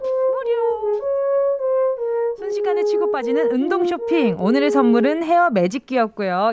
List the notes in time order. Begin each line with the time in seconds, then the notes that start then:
0.00 C5
0.41 A#4
0.79 G#4
0.99 C#5
1.58 C5
1.97 A#4
2.38 G#4
3.19 A#4
3.59 F4
3.98 A#4
4.39 G#4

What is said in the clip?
무료 순식간에 치고 빠지는 운동 쇼핑. 오늘의 선물은 헤어 매직기였고요.